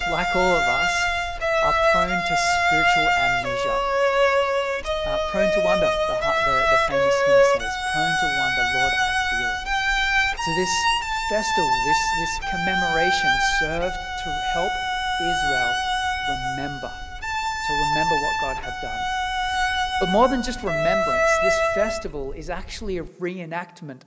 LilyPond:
\new Staff \with { instrumentName = "violin" } { \time 4/4 \tempo 4 = 87 f''2 e''4 f''4~ | f''4 cis''2 dis''4~ | dis''4 e''4 cis''4 fis''4~ | fis''2 g''4 ais''4 |
a''2 g''2 | fis''1~ | fis''4 a''2 fis''4~ | fis''2 e''2 | }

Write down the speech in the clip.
like all of us, are prone to spiritual amnesia. Uh, prone to wonder, the, the, the famous hymn says, prone to wonder, Lord, I feel it. So, this festival, this, this commemoration served to help Israel remember, to remember what God had done. But more than just remembrance, this festival is actually a reenactment